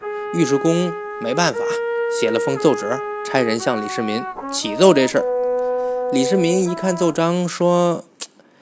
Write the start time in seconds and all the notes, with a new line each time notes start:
0.01 G#4
1.52 A#4
2.55 G#4
3.58 F#4
4.40 C#4
4.62 D#4
5.12 B3
6.64 E4